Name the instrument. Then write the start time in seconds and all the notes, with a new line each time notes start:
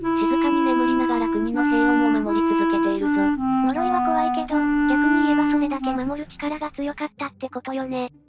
clarinet
0.00 E4
1.51 D4
2.24 E4
2.98 D4
3.35 C4
3.71 B3
4.49 D4
5.77 C4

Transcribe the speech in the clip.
静かに眠りながら国の平穏を守り続けているぞ。呪いは怖いけど、逆に言えばそれだけ守る力が強かったってことよね。